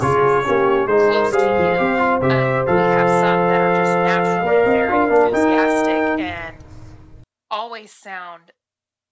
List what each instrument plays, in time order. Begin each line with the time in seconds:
0.00 tuba C#3, trombone F4, horn G#4, trumpet C#5
0.44 tuba A#3, trombone C#4, horn G4
0.86 tuba G#3, trombone D#4, horn G#4, trumpet C5
1.10 horn A#4
1.30 tuba G3, trombone G#4, horn C5, trumpet F5
1.58 tuba F3
1.77 tuba C4, trombone G4
1.98 trombone F4
2.20 tuba C3, trombone G4, trumpet E5
2.66 tuba F3, trombone A4, trumpet F5
4.42 tuba A#3, trombone A#4, horn D5
4.65 tuba C4, horn D#5
4.88 tuba D4, trombone F4, horn A#4
5.09 tuba A#3, trombone D4
5.32 trombone D#4, tuba D#4, trumpet G5